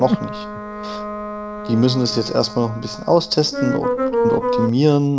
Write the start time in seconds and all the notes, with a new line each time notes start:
0.00 G#3
3.51 C#4
3.81 B3
3.96 C4
4.11 A#3
4.39 B3